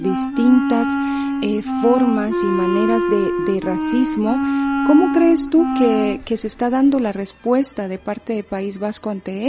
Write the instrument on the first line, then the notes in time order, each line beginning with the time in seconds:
clarinet
0.00 C4
0.30 C#4
1.62 C4
2.27 F4
3.58 D#4
4.20 C#4
5.53 C4